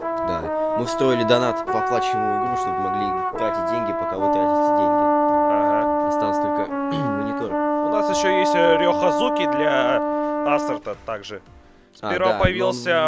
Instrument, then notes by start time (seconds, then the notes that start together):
trombone
0.00 E4
0.42 D#4
0.84 E4
1.67 F#4
3.35 E4
4.17 D4
6.67 C#4
7.48 D4